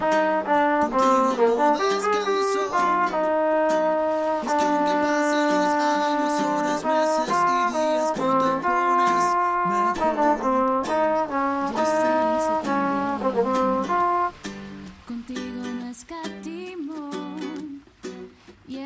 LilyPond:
\new Staff \with { instrumentName = "trombone" } { \time 4/4 \tempo 4 = 134 dis'4 d'4 c'4 ais8 d'8 | g'8 gis'8 g'4 f'4 dis'4~ | dis'2 d'2~ | d'2.~ d'16 dis'8.~ |
dis'16 f'4 dis'4 c'4 f'8.~ | f'2~ f'16 dis'8 d'8 c'8.~ | c'16 dis'4 cis'4 dis'4.~ dis'16~ | dis'16 cis'4~ cis'16 c'16 ais16 c'4 f'4 | }